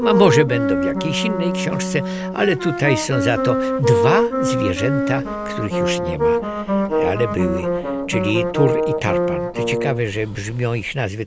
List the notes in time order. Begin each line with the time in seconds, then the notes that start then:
0.00 A#3
0.46 C#4
0.93 F#3
2.35 F#4
2.58 F4
2.82 D#4
3.08 C#4
3.34 C4
3.82 A#3
4.29 C4
4.74 C#4
5.24 G#3
5.69 F3
6.18 A#3
6.40 G#3
6.66 G3
6.89 D#3
7.13 G#3
7.37 F#3
7.60 F3
7.81 C#3
8.10 F#3
8.32 F3
8.52 D#3
9.05 F3
9.52 A#2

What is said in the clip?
ma. Może będą w jakiejś innej książce, ale tutaj są za to dwa zwierzęta, których już nie ma, ale były czyli Tur i Tarpan. To ciekawe, że brzmią ich nazwy